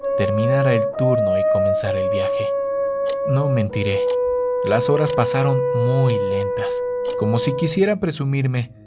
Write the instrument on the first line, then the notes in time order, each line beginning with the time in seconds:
horn
0.00 C#5
0.94 D#5
1.84 C#5
3.69 B4